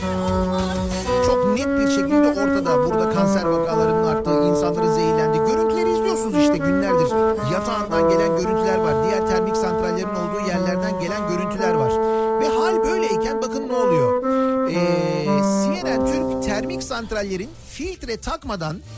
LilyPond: \new Staff \with { instrumentName = "bassoon" } { \time 4/4 \tempo 4 = 114 fis2 b4 cis'4 | d'8 cis'8 b8 a8 g8 e8 a4 | d4 a2. | d'8 cis'8 b8 a8 gis4 e4 |
a2. gis4 | fis4 gis4 a2~ | a2 b4 c'4 | f4 g4 c2 | }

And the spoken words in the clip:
olmaz Çok net bir şekilde ortada. Burada kanser vakalarının arttığı, insanların zehirlendiği görüntüleri izliyorsunuz işte günlerdir. Yatağından gelen görüntüler var. Diğer termik santrallerin olduğu yerlerden gelen görüntüler var. Ve hal böyleyken bakın ne oluyor. Ee, CNN Türk termik santrallerin filtre takmadan